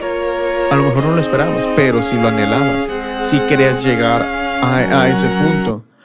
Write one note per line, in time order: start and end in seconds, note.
0.00 0.97 A#3
0.00 0.95 F4
0.00 0.96 A#4
0.00 0.96 C#5
0.95 1.92 C4
0.95 1.90 D#4
0.95 4.76 G#4
0.95 1.92 D#5
1.90 2.85 C#4
1.90 2.88 C#4
1.90 2.87 F5
2.88 3.83 G#3
2.88 3.82 C4
2.88 3.83 F#5
3.82 4.77 C#4
3.82 5.71 C#4
3.82 4.78 F5
4.76 5.71 F#3
4.76 5.71 A#4
4.76 5.71 F#5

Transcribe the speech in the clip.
A lo mejor no lo esperabas, pero si lo anhelabas, si querías llegar a, a ese punto.